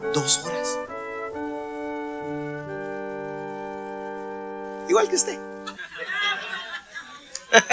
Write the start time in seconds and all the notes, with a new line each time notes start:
0.00 A3 C#4 A4 F#5
0.42 B3 D4 B4 D5
0.87 C#4 E4 A4 E5
1.32 D4 F#5
2.21 D3
2.64 G3 A#4 G5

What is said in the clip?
Dos horas. Igual que usted.